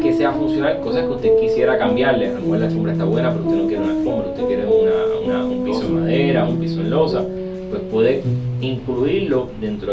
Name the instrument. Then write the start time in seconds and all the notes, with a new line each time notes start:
tuba
0.00 E4
0.31 D#4
0.59 C#4
0.90 B3
1.23 A3
1.82 B3
2.41 E3
3.44 E4
3.76 D#4
4.07 C#4
4.37 B3
4.65 A3
5.24 B3
5.84 E3
7.07 F#3
8.23 B2